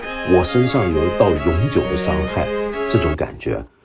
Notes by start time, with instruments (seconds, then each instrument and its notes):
0.00 cello C4, viola G#4, violin D#5 G#5
0.46 cello C#4, violin F5
0.68 violin C#5
0.91 cello G#3, violin C5 D#5
1.36 cello C#4, violin C#5 E5
1.57 violin D#5
1.84 cello F#3, viola A#4
2.25 cello G#3, viola G#4, violin C5
2.72 cello C#4, violin C#5 E5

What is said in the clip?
我身上有一道永久的伤害这种感觉，